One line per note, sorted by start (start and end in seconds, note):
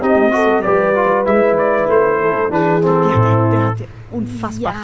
0.00 0.64 C4
0.00 0.31 D#4
0.00 0.31 G4
0.00 0.61 D#5
0.31 0.62 F#4
0.31 0.63 A4
0.61 1.27 G3
0.61 0.95 G4
0.61 2.20 B4
0.61 1.24 D5
0.95 1.25 F4
1.25 1.87 G#3
1.25 2.49 E4
1.25 1.57 E5
1.58 1.89 D5
1.87 2.49 A3
1.87 2.52 C5
2.21 2.52 A4
2.49 3.12 E3
2.49 2.80 D4
2.49 3.13 G#4
2.49 2.83 B4
2.81 3.75 C4
2.81 3.79 A4
3.13 3.76 A2
3.13 3.76 E4